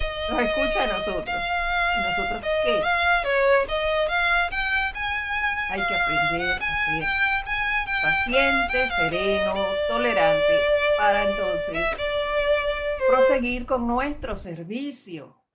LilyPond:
\new Staff \with { instrumentName = "violin" } { \time 4/4 \tempo 4 = 143 dis''2. f''4~ | f''4.~ f''16 dis''4 f''4 cis''16~ | cis''8. dis''4 f''4 g''4 gis''16~ | gis''4.~ gis''16 f''4. fis''8 gis''16~ |
gis''8. g''4 gis''4 g''4 f''16~ | f''8. g''8 f''8 dis''4 d''4~ d''16~ | d''1 | e''8 d''2~ d''8 c''4 | }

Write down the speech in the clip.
nos escucha a nosotros. ¿Y nosotros qué? Hay que aprender a ser paciente, sereno, tolerante, para entonces proseguir con nuestro servicio